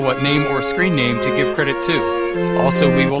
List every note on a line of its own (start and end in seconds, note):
0.00 0.79 C#4
0.00 1.16 G#4
0.00 0.77 C#5
0.00 0.79 F5
0.77 1.56 G#3
0.77 1.55 C5
0.77 1.57 D#5
1.16 1.55 F#4
1.55 2.34 A#3
1.55 2.72 F4
1.55 2.31 A#4
1.55 2.34 C#5
2.31 3.10 F3
2.31 2.70 A4
2.31 3.10 C5
2.73 3.10 D#4
2.73 3.10 G4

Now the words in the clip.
what name or screen name to give credit to. Also, we will